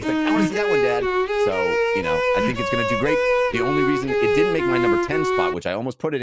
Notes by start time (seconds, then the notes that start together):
0.02 D#4
0.52 G#4
1.01 F#4
1.27 G#4
1.51 A#4
2.02 B4
2.55 C#5
3.04 B4
3.52 F#4
4.07 G#4
4.58 F4
5.10 F#4